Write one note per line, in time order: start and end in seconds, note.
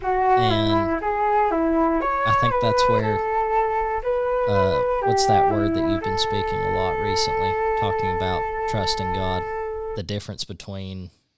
0.02 0.49 F#4
0.49 0.99 E4
1.01 1.51 G#4
1.51 2.01 E4
2.01 2.50 C#5
2.50 3.00 B4
3.01 4.01 A4
4.02 5.02 B4
5.02 5.50 G4
5.50 6.00 E4
6.01 9.99 A4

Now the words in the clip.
And I think that's where, uh, what's that word that you've been speaking a lot recently, talking about trusting God, the difference between